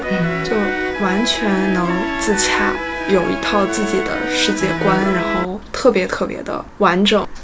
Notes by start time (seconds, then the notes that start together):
0.00 B3 F#4 B4 D#5
0.23 C#4 E5
0.49 D#4 F#5
0.93 E4 G#5
1.38 D#4
1.82 C#4 C#5 A5
2.28 D#4 F#4 B4
2.73 E4 G#5
2.97 D#4
3.22 C#4 C#5
3.44 B3
3.64 A3 F#5
4.12 B3 D#4 B4
4.56 E3 E4 G#5
4.78 D#4 F#5
5.03 G#3 E4 E5